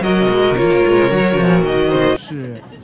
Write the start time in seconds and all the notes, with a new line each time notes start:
0.00 F#3 F#4 A#4 D#5
0.28 G#3
0.55 A#3 F4 C#5
0.86 G#3
1.11 F#3 F#4
1.35 F3
1.63 D#3 D#5
1.89 C5